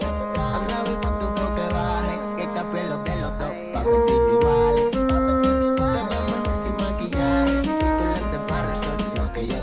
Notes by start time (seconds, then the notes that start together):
0.00 G#3
3.83 A#3
4.91 C4
5.99 G#3
7.10 C#4
7.65 D#4
8.19 G#3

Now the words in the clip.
Anda y pon tu flow que baje Que cambie los de los dos, pa' vestirnos iguales Te ves mejor sin maquillaje Y tu lente para el sol, lo que yo